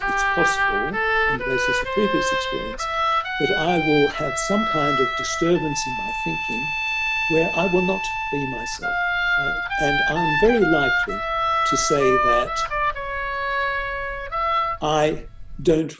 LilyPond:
\new Staff \with { instrumentName = "oboe" } { \time 4/4 \tempo 4 = 130 g'2 a'4 b'4 | c''2 e''4 fis''4 | g''4 e''2. | a''1~ |
a''2. f''4~ | f''4 g''4 a''8. g''16 f''4 | e''2 d''4 e''8 d''8 | cis''2. e''4 | }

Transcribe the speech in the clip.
it's possible, on the basis of previous experience, that I will have some kind of disturbance in my thinking where I will not be myself. I, and I'm very likely to say that I don't